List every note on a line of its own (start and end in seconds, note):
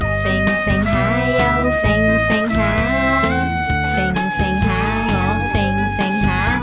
0.00 0.82 D#5
0.84 1.64 E5
1.64 2.46 D#5
2.49 3.30 E5
3.30 4.12 F#5
4.14 6.60 G#5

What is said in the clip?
揈揈下又揈揈下，揈揈下我揈揈下，